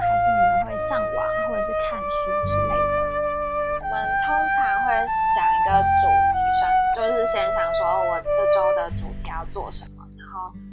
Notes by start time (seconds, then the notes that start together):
0.00 F5
0.67 D#5
1.90 D5
3.82 G5
5.06 A5
5.71 G5
6.32 F#5
6.97 E5
8.24 D5